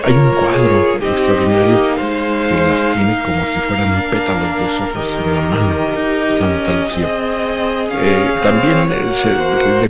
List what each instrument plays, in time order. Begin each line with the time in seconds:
0.00 cello A#3, viola F4, violin A#4 C#5
0.52 violin G#4
1.00 cello C4, viola D#4, violin G4 D#5
1.50 cello A#3
1.96 cello G#3, violin C5 F5
2.96 cello A#3, violin A#4
3.93 viola D4
4.94 cello D#3, viola G4, violin D#5
5.95 cello D#4
6.40 cello C#4
6.89 cello C4, viola G#4, violin D#5
7.88 cello C#4, violin C#5 F5
8.39 cello C4
8.87 cello A#3, viola F#4, violin F#5
9.38 violin C5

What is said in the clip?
Hay un cuadro extraordinario que las tiene como si fueran pétalos los ojos en la mano, Santa Lucía. Eh, también eh, se rinde